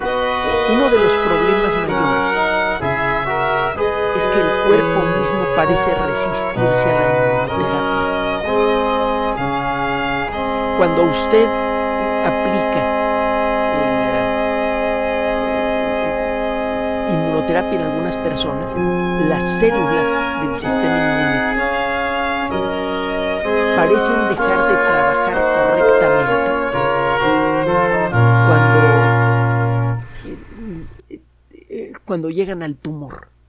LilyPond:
<<
  \new Staff \with { instrumentName = "violin" } { \time 4/4 \tempo 4 = 64 dis''4 e''4 fis''4 e''4 | dis''4 cis''2 b'4 | dis''2 f''4 dis''4~ | dis''1~ |
dis''1 | gis''2 fis''4 f''4 | dis''2 cis''4 c''4 | cis''4 c''4 ais'2 | }
  \new Staff \with { instrumentName = "oboe" } { \time 4/4 b'2 ais'4 gis'8 ais'8 | b'2 ais'4 fis'4 | ais'4 gis'2.~ | gis'1~ |
gis'1~ | gis'4 ais'4 gis'2 | ais'4 gis'8 fis'8 f'4 fis'8 f'8~ | f'8 ais'4 a'8 f'2 | }
  \new Staff \with { instrumentName = "trombone" } { \time 4/4 fis'4 gis'4 cis'8 dis'8 e'8 fis'8 | gis'2 fis'8 e'8 dis'4 | cis'4 c'4 cis'4 c'4~ | c'1~ |
c'1~ | c'4 cis'4 dis'4 cis'4~ | cis'4 c'4 cis'8 f'8 dis'4 | cis'8 f'8 fis'8 f'16 dis'16 cis'2 | }
  \new Staff \with { instrumentName = "tuba" } { \time 4/4 b8 ais8 gis4 fis4 cis4 | gis8 fis8 e8 cis8 fis4 b,4 | fis4 gis4 cis4 gis4~ | gis1~ |
gis1 | f4 ais4 c'4 cis'4 | fis4 gis4 ais4. a8 | ais8 cis8 dis8 f8 ais,2 | }
>>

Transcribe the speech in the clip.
Uno de los problemas mayores es que el cuerpo mismo parece resistirse a la inmunoterapia. Cuando usted eh, aplica el, eh, inmunoterapia en algunas personas, las células del sistema inmune parecen dejar de trabajar correctamente cuando, eh, cuando llegan al tumor